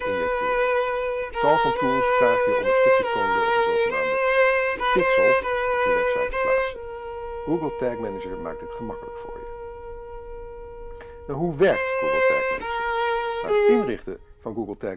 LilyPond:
\new Staff \with { instrumentName = "violin" } { \time 4/4 \tempo 4 = 138 b'2. ais'4 | b'2 c''4 ais'4~ | ais'4 c''2 b'8 c''8~ | c''8 b'2 c''4 ais'8~ |
ais'1~ | ais'1~ | ais'2. c''4~ | c''4 ais'2 gis'4 | }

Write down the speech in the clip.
injecteren. Tal van tools vragen je om een stukje code of een zogenaamde pixel op je website te plaatsen. Google Tag Manager maakt dit gemakkelijk voor je. Nou, hoe werkt Google Tag Manager? Nou, het inrichten van Google Tag